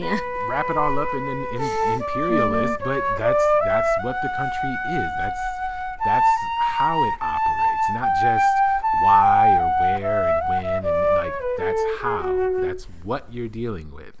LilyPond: \new Staff \with { instrumentName = "flute" } { \time 4/4 \tempo 4 = 150 b'1 | a'4 d''2 cis''4 | d''4 e''4 fis''2~ | fis''2. a''4 |
ais''2 a''2 | g''2 a''4 g''4 | fis''4 e''4 fis''8 e''8 d''4 | cis''8 b'8 a'4 gis'8 fis'4. | }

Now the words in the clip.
Yeah. wrap it all up in an in, imperialist, Mm-hmm. but that's that's what the country is. That's that's how it operates, not just why or where and when and like that's how. That's what you're dealing with.